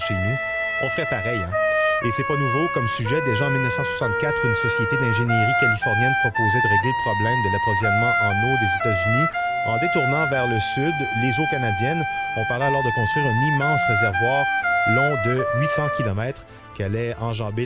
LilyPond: \new Staff \with { instrumentName = "trumpet" } { \time 4/4 \tempo 4 = 119 e''2. dis''4 | cis''2 b'2 | ais'2~ ais'8 f''4 g''8~ | g''8 a''4 ais''2 f''8~ |
f''8 g''4 e''4 f''4.~ | f''8 g''2.~ g''8~ | g''4 a''2 f''4 | g''4 f''4 e''8 d''4. | }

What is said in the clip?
chez nous. On ferait pareil, hein? Et c'est pas nouveau comme sujet. Déjà en 1964, une société d'ingénierie californienne proposait de régler le problème de l'approvisionnement en eau des États-Unis en détournant vers le sud les eaux canadiennes. On parlait alors de construire un immense réservoir long de 800 km qui allait enjamber